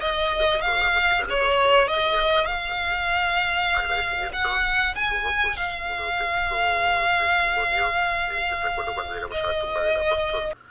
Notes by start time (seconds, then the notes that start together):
0.00 D#5
0.61 F5
1.29 C#5
1.88 D#5
2.45 F5
4.32 F#5
4.95 G#5
5.56 F5
9.31 D#5